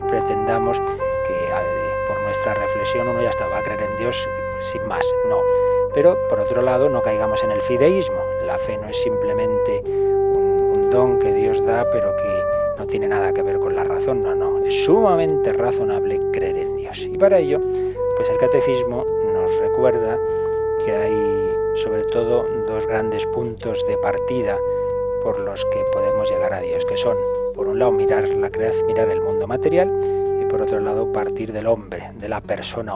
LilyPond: \new Staff \with { instrumentName = "horn" } { \time 4/4 \tempo 4 = 61 g'4 c''2.~ | c''4 b'4 c''2~ | c''4 b'4 g'2 | d''4 g'2.~ |
g'4~ g'16 fis'4 b'4 a'8.~ | a'1 | b'2 c''4 b'4 | g'4 a'4 g'2 | }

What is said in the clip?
pretendamos que por nuestra reflexión uno ya está, va a creer en Dios sin más, no. Pero por otro lado, no caigamos en el fideísmo. La fe no es simplemente un don que Dios da, pero que no tiene nada que ver con la razón, no, no, es sumamente razonable creer en Dios. Y para ello, pues el catecismo nos recuerda que hay sobre todo dos grandes puntos de partida por los que podemos llegar a Dios, que son, por un lado, mirar la mirar el mundo material y por otro lado, partir del hombre, de la persona